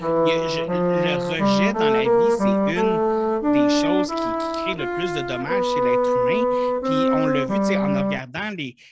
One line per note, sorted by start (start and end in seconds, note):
0.00 0.66 E3
0.66 1.35 F3
1.39 1.73 G3
1.73 2.03 A3
2.03 2.37 A#3
2.38 2.72 G3
2.74 3.41 A3
3.41 4.08 D4
4.08 4.76 E4
4.77 5.45 F4
5.46 6.81 B3
6.81 7.48 C4
7.48 8.16 G3